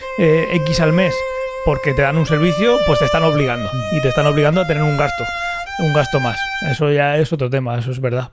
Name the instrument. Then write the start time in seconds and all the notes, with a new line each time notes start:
violin
0.00 C5
2.26 D5
3.38 D#5
4.53 F5
5.66 G5